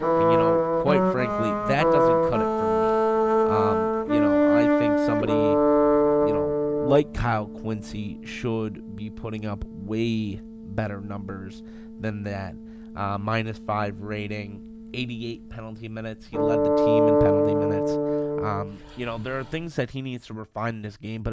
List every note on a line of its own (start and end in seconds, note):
0.00 0.85 E3
0.85 1.14 F#3
1.17 1.75 G#3
1.78 2.31 E3
2.31 4.06 A3
4.06 5.23 D4
5.25 7.00 D3
7.00 16.32 A3
16.33 18.66 D3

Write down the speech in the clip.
And, you know, quite frankly, that doesn't cut it for me. Um, you know, I think somebody, you know, like Kyle Quincey should be putting up way better numbers than that. Uh, minus five rating, 88 penalty minutes. He led the team in penalty minutes. Um, you know, there are things that he needs to refine in this game, but